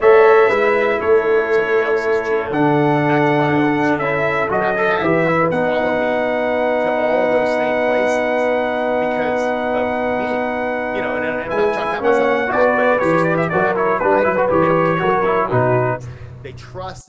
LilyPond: <<
  \new Staff \with { instrumentName = "trumpet" } { \time 4/4 \tempo 4 = 120 e''2 cis''2~ | cis''4 fis''2. | e''4 dis''4 e''4 fis''4~ | fis''1~ |
fis''1~ | fis''2. gis''4 | fis''4 d''4 cis''8 d''16 e''16 d''8 cis''8 | b'4 cis''2 b'4 | }
  \new Staff \with { instrumentName = "horn" } { \time 4/4 cis''4 b'4 a'2~ | a'1~ | a'2 b'2~ | b'1~ |
b'1~ | b'1 | cis''4 b'2 ais'4 | b'2 ais'4 fis'4 | }
  \new Staff \with { instrumentName = "trombone" } { \time 4/4 a'4 e'2.~ | e'4 d'2. | e'4 fis'8 a'8 g'8 e'8 dis'4~ | dis'1~ |
dis'1~ | dis'2. e'4 | cis'4 fis'4 g'4 fis'8 e'8 | d'8 e'16 fis'16 g'4 fis'8 e'8 dis'4 | }
  \new Staff \with { instrumentName = "tuba" } { \time 4/4 a4 gis4 a2~ | a4 d2 d'4 | cis'4 fis4 e4 b4~ | b1~ |
b1~ | b2. gis4 | ais4 b4 e4 fis4 | g8 fis8 e4 fis4 b,4 | }
>>